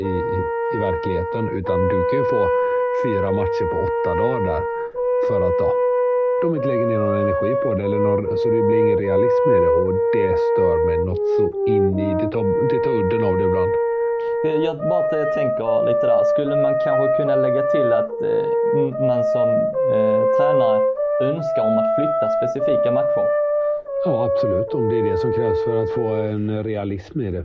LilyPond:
\new Staff \with { instrumentName = "horn" } { \time 4/4 \tempo 4 = 73 ais'2 b'2 | ais'2 b'2 | cis''4. b'8 ais'4 b'4 | ais'4. gis'8 g'8 dis'8 ais'4~ |
ais'2 dis''4 d''4 | dis''4 d''4 ais'4 dis''4 | c''4. d''8 e''4. d''8~ | d''4 cis''4 a'2 | }